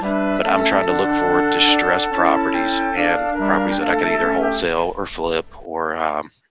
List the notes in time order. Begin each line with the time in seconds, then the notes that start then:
0.00 G3 D4 B4 E5
0.42 A3 C#4 A4
0.85 D3 D4 F#5
1.66 D4
2.10 C#4 E4 A5
2.53 G5
2.95 D4 F5
3.34 G3 A#4 E5
3.56 F5
3.69 G5
3.79 A3 A4 F5
4.02 E5
4.18 C#4
4.41 G4